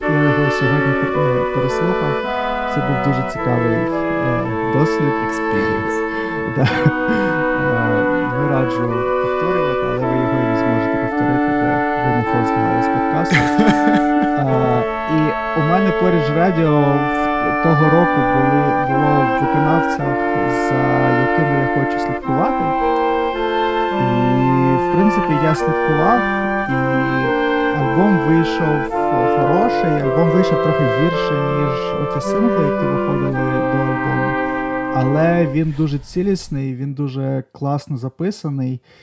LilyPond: <<
  \new Staff \with { instrumentName = "flute" } { \time 4/4 \tempo 4 = 54 d''2 e''4. d''8 | cis''2 b'4. cis''8 | d''4 e''4 fis''4 g''4 | fis''4 e''2 fis''4 |
g''2 f''2 | g''4 a''2 g''4~ | g''2 f''4 e''4 | d''2 c''2 | }
  \new Staff \with { instrumentName = "oboe" } { \time 4/4 a'4 b'2 a'8 gis'8 | a'2 fis'2 | b'4 a'2.~ | a'4 cis''2 d''4~ |
d''4 c''8 ais'8 a'2 | c''2~ c''8 d''16 e''16 d''4 | c''4. b'8 a'8 b'8 c''4~ | c''4 b'4 g'2 | }
  \new Staff \with { instrumentName = "clarinet" } { \time 4/4 fis'2 b4 e'4~ | e'2 dis'4 d'8 e'8 | fis'4 e'4 d'4 e'4 | d'4 a'2. |
d'4 e'4 f'2 | e'4 f'2. | e'8 d'8 e'4 f'4 g'4 | a'4 g'8 f'8 dis'2 | }
  \new Staff \with { instrumentName = "bassoon" } { \time 4/4 d'8 cis'8 b8 a8 gis8 fis8 e4 | a2 b2~ | b4 cis'4 d'4 cis'4 | d'4 a2 d'4 |
b4 c'8 cis'8 d'2 | c'8 ais8 a8 g8 f4 ais8 g8 | c'8 ais8 a4 d4 e4 | f4 g4 c2 | }
>>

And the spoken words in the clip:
Я його сьогодні е, переслухав. Це був дуже цікавий е, досвід. Experience. да. е, не раджу повторювати, але ви його і не зможете повторити, бо ви не хост галас подкасту. Е, і у мене поріж радіо того року були, було в виконавцях, за якими я хочу слідкувати. І, в принципі, я слідкував, і альбом вийшов хороший, альбом вийшов трохи гірше, ніж оті сингли, які виходили до альбому. Але він дуже цілісний, він дуже класно записаний.